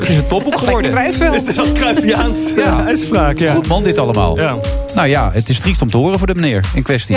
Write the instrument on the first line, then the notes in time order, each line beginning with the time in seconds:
tuba
0.00 C#4
0.79 C4
1.55 D4
2.27 D#4
3.00 D#3
3.76 G#3
4.52 C#4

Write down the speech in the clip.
Het is een topboek geworden. Is dat Cruyffiaans ja. uitspraak, ja. Goed man, dit allemaal. Ja. Nou ja, het is triest om te horen voor de meneer in kwestie.